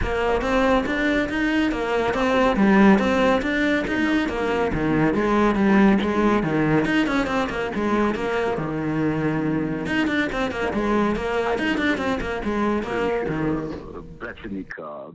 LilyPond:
\new Staff \with { instrumentName = "cello" } { \time 4/4 \tempo 4 = 140 ais4 c'4 d'4 dis'4 | ais4 c'4 g4 c'4 | d'4 dis'4 ais4 dis4 | gis4 g4 gis4 dis4 |
dis'8 cis'8 c'8 ais8 gis4 ais4 | dis2. dis'8 d'8 | c'8 ais8 gis4 ais4 dis'8 d'8 | c'8 ais8 gis4 ais4 dis4 | }